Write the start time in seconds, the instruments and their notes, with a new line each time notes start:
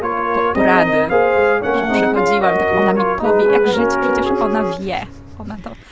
0.00 tuba A#3, trombone F4, horn A#4, trumpet C#5
0.53 tuba C4, trombone D#4, horn G#4, trumpet D#5
0.83 horn A#4
1.08 tuba A#3, trombone G#4, horn C5, trumpet F5
1.35 tuba G#3
1.59 tuba A#3, trombone C#4, horn C#5, trumpet F#5
1.87 tuba C4, trombone D#4, horn G#4
2.14 tuba C#4, trombone F4, trumpet F5
2.40 trombone F#4, horn A#4, trumpet D#5
2.72 tuba F#3
2.95 trombone F4, trumpet C#5
3.18 tuba G#3, trombone D#4, horn G#4, trumpet B4
3.47 trombone C#4
3.63 trombone B3
3.72 tuba A#3, trombone C#4, horn F#4, trumpet A#4
4.01 tuba B3
4.25 tuba C#4, trumpet G#4